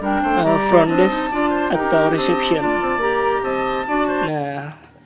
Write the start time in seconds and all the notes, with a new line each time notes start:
0.00 G3 D4 A#4 G5
0.22 A3 C5
0.43 G3 G4 D5 A#5
0.86 C4 D4 D#5 A5
1.08 D#4
1.31 D4 F4 D5
1.50 C5
1.71 D#4 G4 A#4 G5
2.11 C4 D#5 A5
2.56 D4 F4 D5
2.81 C4
2.97 A#3 G4 A#5
3.43 C4 D#5 A5
3.86 D4 F#4 D5
4.07 C5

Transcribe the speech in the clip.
uh, front desk atau reception. Nah,